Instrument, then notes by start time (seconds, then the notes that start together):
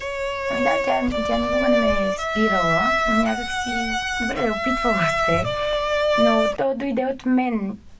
violin
0.00 C#5
1.11 D5
2.18 E5
3.25 F#5
4.35 E5
5.44 D5